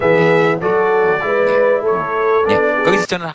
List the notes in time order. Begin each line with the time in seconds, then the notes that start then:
0.00 E3 B3 G#4 E5
0.60 F#3 F#4 A4 D5
1.21 G#3 E4 B4
1.81 A3 A4 C#5
2.44 B3 D4 D5
2.76 G#4